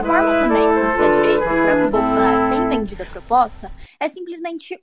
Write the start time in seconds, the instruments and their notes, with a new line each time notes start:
0.00 bassoon G#3, clarinet E4, oboe B4, flute E5
0.48 bassoon A3, oboe A4, flute D5
0.74 flute C5
0.93 bassoon D3, clarinet F4, flute B4
1.39 bassoon E3, clarinet E4, oboe G#4
1.67 clarinet D4
1.89 bassoon A2, clarinet C4, oboe E4, flute A4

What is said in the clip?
forma também com que a direita, o próprio Bolsonaro, tem vendido a proposta é simplesmente